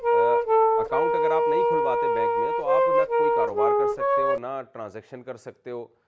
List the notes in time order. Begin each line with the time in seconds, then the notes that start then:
0.00 A#4
0.44 A4
0.89 A#4
2.64 C5
3.06 A#4
3.51 G#4
3.96 C#5